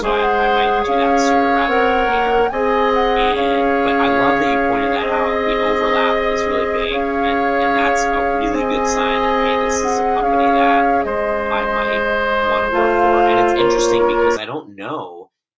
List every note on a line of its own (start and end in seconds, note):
0.00 0.85 G#3
0.00 1.67 G#4
0.00 0.82 C5
0.00 0.21 G#5
0.21 0.84 F#5
0.82 1.67 C#4
0.82 2.49 C#5
0.82 1.68 F5
1.67 2.06 C4
1.67 2.51 A#4
1.67 2.49 F#5
2.06 2.48 A#3
2.49 3.32 C4
2.49 12.72 G#4
2.49 3.35 D#5
2.49 2.91 G#5
2.94 3.35 F#5
3.32 4.99 C#4
3.32 4.99 C#5
3.32 5.02 F5
4.99 6.88 C4
4.99 6.86 D#5
4.99 6.90 D#5
6.89 8.52 C#4
6.89 8.57 C#5
6.89 8.53 F5
8.52 10.19 C4
8.52 9.78 G#5
8.59 10.24 D#5
9.81 10.21 F#5
10.20 11.03 C#4
10.20 11.05 C#5
10.20 11.02 F5
11.02 12.71 G#3
11.02 13.97 C5
11.02 12.69 D#5
12.71 13.54 A3
12.71 14.37 F4
12.71 13.56 F5
13.56 14.37 A#3
13.56 14.37 C#5
13.97 14.37 A#4